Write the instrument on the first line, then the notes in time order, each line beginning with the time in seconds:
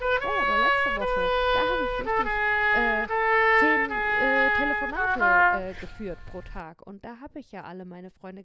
oboe
0.00 B4
0.20 C#5
1.00 B4
2.05 A4
2.24 G#4
3.09 A4
3.88 G#4
4.95 F#4
5.18 F4